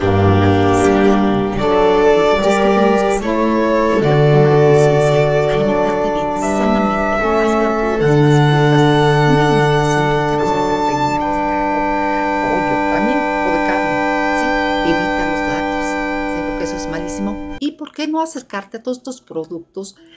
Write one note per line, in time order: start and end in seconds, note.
0.00 0.79 G2
0.00 1.58 A#3
0.00 1.59 D4
0.00 1.57 G4
0.81 1.60 G3
1.57 2.40 F#3
1.57 2.38 D4
1.57 2.39 A4
1.57 3.17 D5
2.40 3.20 G3
2.40 3.21 G4
2.40 3.20 A#4
3.20 4.00 A3
3.20 4.00 E4
3.20 6.41 A4
3.20 4.02 C#5
4.00 5.59 D3
4.00 5.60 F#4
4.00 6.41 D5
5.59 6.39 F#3
5.59 7.18 D4
6.39 7.19 G3
6.39 7.19 B4
6.39 8.00 E5
7.18 8.00 A3
7.18 7.98 C#4
7.18 11.19 A4
8.00 10.40 D3
8.00 17.58 D4
8.00 10.38 F#5
10.38 11.21 F#3
10.38 11.18 A5
11.20 17.58 G3
11.20 17.58 B4
11.20 17.58 G5